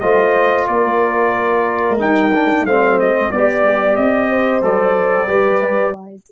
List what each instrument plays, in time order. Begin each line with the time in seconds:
0.00 tuba A3, trombone F4, horn C5, trumpet D#5
0.67 tuba A#3, horn A#4, trumpet D5
1.98 trombone D#4, tuba D#4, trumpet G5
2.34 trombone D4
2.63 tuba A3, trombone C4, horn C5, trumpet F5
2.99 trumpet D#5
3.31 tuba B3, trombone G4, trumpet D5, horn D5
3.96 tuba C4, trumpet D#5
4.30 horn C5
4.61 tuba F#3, trombone A4, trumpet D5
5.27 tuba G3, trombone G4, horn B4